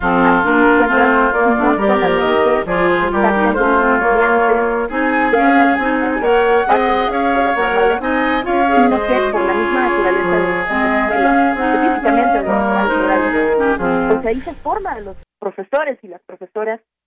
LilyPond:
<<
  \new Staff \with { instrumentName = "flute" } { \time 4/4 \tempo 4 = 135 a'4 ais'4 c''4 d''4~ | d''4 dis''4 d''8 c''8 ais'4 | c''4 cis''2 gis''4 | f''4 gis''8 fis''16 gis''16 fis''2 |
f''4 fis''4 gis''4 f''4 | dis''4 cis''2. | dis''4 f''4 fis''4 f''4 | dis''8 cis''8 c''4 ais'4 gis'4 | }
  \new Staff \with { instrumentName = "oboe" } { \time 4/4 f'1 | ais'2 gis'4 g'4 | f'2. gis'4~ | gis'2 cis''4 dis''4 |
cis''2 dis''4 cis''4 | c''4 gis'2.~ | gis'1 | ais'4. gis'4 g'8 f'4 | }
  \new Staff \with { instrumentName = "clarinet" } { \time 4/4 c'4 d'4 c'4 ais8 d'8 | g'2 f'4. dis'8 | cis'8 c'8 ais2 dis'4 | cis'4 dis'4 ais'4 gis'4~ |
gis'4 ais'4 dis'4 f'8 gis'8~ | gis'8 fis'8 f'2. | c'4 cis'4 dis'4 cis'4 | ais4 dis'4. cis'8 c'4 | }
  \new Staff \with { instrumentName = "bassoon" } { \time 4/4 f4 ais4 a4 ais8 a8 | g8 f8 dis4 f4 g4 | a4 ais2 c'4 | cis'4 c'4 ais4 c'4 |
cis'4 ais4 c'4 cis'4 | gis4 cis2 f4 | gis4 cis'4 c'4 cis'4 | g4 gis4 dis4 f4 | }
>>